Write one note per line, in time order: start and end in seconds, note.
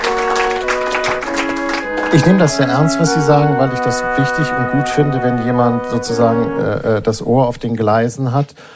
0.00 0.60 A#3
0.00 1.23 F#4
0.00 0.60 C#5
0.00 0.61 F#5
0.60 1.21 B3
0.60 1.21 B4
0.60 1.22 D#5
1.22 1.83 C#4
1.22 1.84 E4
1.22 3.03 G#4
1.22 1.82 C#5
1.82 2.44 G#3
1.82 2.45 D#4
1.82 2.42 B4
2.45 3.04 C#4
2.45 3.64 C#4
2.45 3.04 E5
3.03 3.65 A#3
3.03 6.67 F#4
3.03 3.64 F#5
3.64 6.07 B3
3.64 4.85 B3
3.64 6.06 D#5
4.85 5.45 B2
5.47 6.06 B3
6.06 6.67 A#3
6.06 6.69 C#4
6.06 6.67 C#5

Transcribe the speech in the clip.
Ich nehme das sehr ernst, was Sie sagen, weil ich das wichtig und gut finde, wenn jemand sozusagen äh, äh, das Ohr auf den Gleisen hat